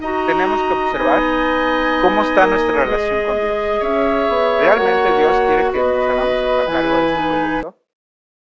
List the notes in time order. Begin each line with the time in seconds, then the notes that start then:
0.00 D#4 F#4 D#5 A#5
0.93 B3 D#4 G#5
2.40 A#3
2.84 G#3 G#4 D#5
3.79 C#4 C#5 E5
4.28 B3
4.75 A#3 F#4 F#5
5.72 B3 B4 D#5
6.66 E3 E4 G#5
7.14 D#4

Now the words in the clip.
tenemos que observar cómo está nuestra relación con Dios. ¿Realmente Dios quiere que nos hagamos a cargo de este proyecto?